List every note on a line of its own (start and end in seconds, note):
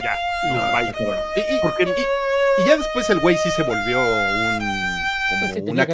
0.00 0.92 F5
0.93 1.85 D#5
1.85 2.77 C#5
2.77 3.70 D#5
3.70 4.59 F5
4.59 5.52 G5